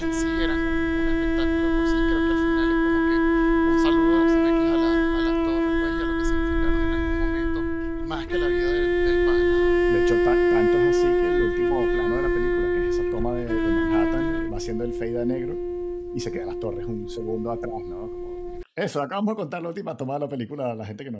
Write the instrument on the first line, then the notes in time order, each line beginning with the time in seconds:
viola
0.00 E4
8.29 F4
13.48 E4
14.50 F4